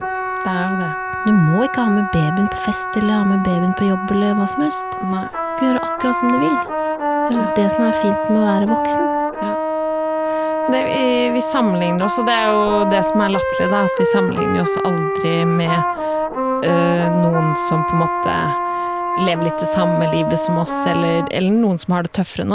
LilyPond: \new Staff \with { instrumentName = "trombone" } { \time 4/4 \tempo 4 = 90 fis'1~ | fis'1 | e'4 f'4 dis'8 d'8 dis'4~ | dis'4 d'4 dis'2~ |
dis'2 f'4 dis'4 | c''4 ais'8 gis'8 g'4. f'8 | dis'8 c'8 cis'8 dis'8 f'2~ | f'4 dis'2 cis'4 | }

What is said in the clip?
Det er jo det. Du må ikke ha med babyen på fest, eller ha med babyen på jobb, eller hva som helst. Nei. Du kan gjøre akkurat som du vil. Det er Ja. det som er fint med å være voksen. Ja. Det, vi, vi sammenligner oss, og det er jo det som er latterlig, at vi sammenligner oss aldri med øh, noen som på en måte lever litt det samme livet som oss, eller, eller noen som har det tøffere enn